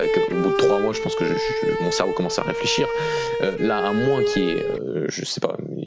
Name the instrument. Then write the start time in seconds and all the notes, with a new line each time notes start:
violin
0.00 A4
0.32 G4
0.92 A4
2.38 A#4
3.57 G#4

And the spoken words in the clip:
au bout de trois mois, je pense que je- je- mon cerveau commence à réfléchir. Euh, là, à moins qu'il y ait, euh, je sais pas,